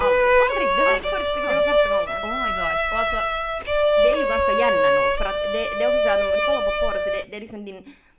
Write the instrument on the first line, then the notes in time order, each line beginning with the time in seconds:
violin
0.00 B4
0.48 C#5
1.03 D5
2.06 E5
3.66 D5
4.14 C#5
5.17 D5